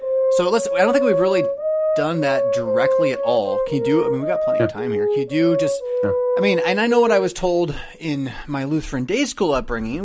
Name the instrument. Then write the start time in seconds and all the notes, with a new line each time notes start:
horn
0.00 C5
0.52 C#5
1.57 D#5
2.11 C#5
2.63 C5
3.13 C#5
3.44 C5
3.67 A#4
4.19 D#5
4.74 G#4
5.28 C#5
5.80 B4
6.82 A#4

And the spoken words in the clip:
so let's. I don't think we've really done that directly at all. Can you do? I mean, we got plenty of time here. Can you do just? I mean, and I know what I was told in my Lutheran day school upbringing,